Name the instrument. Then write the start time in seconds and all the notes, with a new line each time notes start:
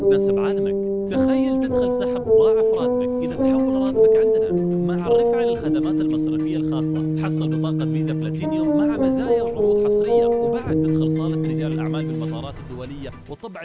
tuba
0.00 G3
1.13 C4
1.69 B3
2.26 A3
2.79 B3
3.37 C4
3.94 A3
4.48 F3
5.06 A#3
5.61 D#3
8.42 D#4
8.66 D4
8.97 C4
9.25 A#3
9.56 G#3
10.07 A#3
10.66 D#3